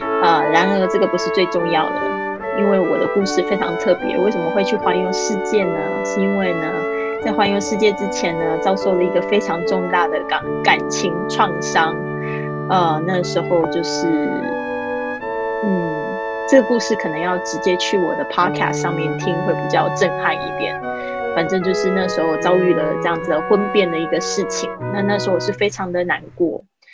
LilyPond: <<
  \new Staff \with { instrumentName = "trumpet" } { \time 4/4 \tempo 4 = 75 a'8 b'8 cis''4 d''4 e''4 | fis''4 g''4 fis''4 e''4~ | e''4 fis''2 e''4~ | e''8 d''2.~ d''8~ |
d''8 e''8 fis''4 gis''4 a''4~ | a''2. fis''4 | a''4 gis''4 fis''4 e''8 dis''8~ | dis''8 cis''2~ cis''8 b'4 | }
  \new Staff \with { instrumentName = "horn" } { \time 4/4 e'4 a'4. d''8 cis''8 b'8 | a'4 b'4 fis'4 b'4 | a'2 b'2 | a'4 fis'2.~ |
fis'8 g'8 a'4 b'4 cis''4~ | cis''2. a'4 | cis''2 dis''16 cis''8. b'4~ | b'2 ais'4 fis'4 | }
  \new Staff \with { instrumentName = "trombone" } { \time 4/4 cis'8 d'8 e'4 d'4 a'8 g'8 | fis'8 e'8 d'2. | cis'4 d'2. | cis'4 a2.~ |
a4 d'2 e'4~ | e'2. d'8 cis'8 | fis'2. gis'4~ | gis'4 fis'4. e'8 dis'4 | }
  \new Staff \with { instrumentName = "tuba" } { \time 4/4 a2 fis8 g8 a4 | d'8 cis'8 b4 a4 g4 | a4 d'8 cis'8 b8 a8 g4 | a4 d2.~ |
d4 d'4 b4 a4~ | a2. d4~ | d4 fis8 cis'8 b8 ais8 gis8 fis8 | e4 fis2 b,4 | }
>>